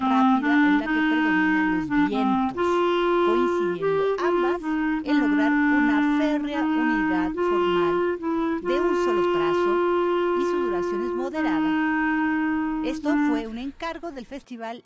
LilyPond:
\new Staff \with { instrumentName = "clarinet" } { \time 4/4 \tempo 4 = 143 c'4 d'4 dis'2~ | dis'8 d'8 c'4 f'2~ | f'4 g'4 f'4 dis'4 | d'2.~ d'8 dis'8~ |
dis'4. f'2 e'8~ | e'8 f'2.~ f'8~ | f'2. dis'4~ | dis'2. d'4 | }